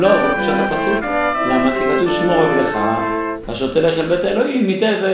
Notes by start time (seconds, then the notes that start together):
0.00 B3 D4 D5 G5
0.35 G3 F4 B4
0.69 A3 E4 C5
1.01 B3 D4 D5 F5
1.34 C4 E4 E5
1.72 G4 C5
2.04 D4 F4 A4 D5
2.73 A3 E4 C5